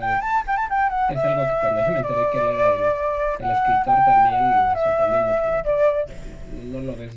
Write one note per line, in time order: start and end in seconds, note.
0.00 0.21 G5
0.21 0.43 A5
0.47 0.56 G5
0.56 0.67 A5
0.69 0.89 G5
0.89 1.12 F#5
1.14 2.02 E5
2.02 3.38 D5
3.40 3.85 F#5
3.86 4.30 G5
4.30 4.74 F#5
4.74 5.64 E5
5.64 6.09 D5